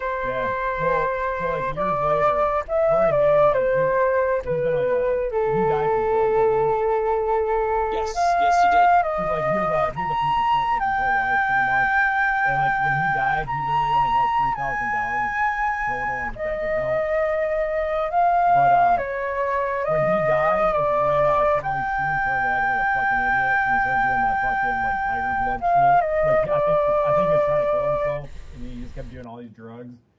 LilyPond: \new Staff \with { instrumentName = "flute" } { \time 4/4 \tempo 4 = 68 c''2 d''4 e''8 d''8 | c''4 b'4 a'2~ | a'4~ a'16 f''4 dis''4 ais''8.~ | ais''16 g''2. ais''8.~ |
ais''8 gis''2 dis''4.~ | dis''8 f''4 cis''4 dis''4 d''8~ | d''8 g''2.~ g''8~ | g''4 f''8 dis''8 d''2 | }